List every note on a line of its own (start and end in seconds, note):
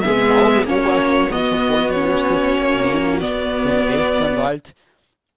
0.00 0.63 G#3
0.00 0.65 B3
0.00 0.68 G#4
0.00 0.64 E5
0.63 1.27 A#3
0.63 1.29 C#4
0.63 4.49 F#4
0.63 1.32 C#5
1.30 1.94 B3
1.30 2.58 B3
1.30 1.90 D#5
1.90 3.20 C#4
1.90 3.18 C#5
2.58 3.21 A#3
3.20 4.48 B3
3.20 4.49 B3
3.20 4.48 D5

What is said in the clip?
genau beobachten und verfolgen musste, nämlich den Rechtsanwalt